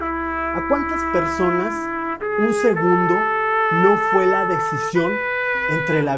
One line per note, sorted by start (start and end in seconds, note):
0.00 2.20 E4
2.20 2.74 G#4
2.74 4.94 A4
4.94 6.04 B4